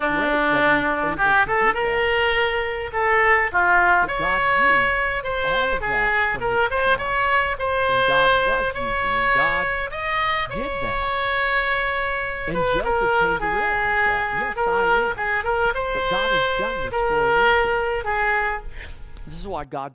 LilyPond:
\new Staff \with { instrumentName = "oboe" } { \time 4/4 \tempo 4 = 103 d'2 g'8 a'8 ais'4~ | ais'4 a'4 f'4 cis''4~ | cis''4 c''4 gis'4 ais'8 c''8 | cis''4 c''2 cis''4~ |
cis''4 dis''4 cis''2~ | cis''4. b'8 ais'4 gis'4~ | gis'4 ais'4 gis'8 ais'8 c''4~ | c''4 ais'2 gis'4 | }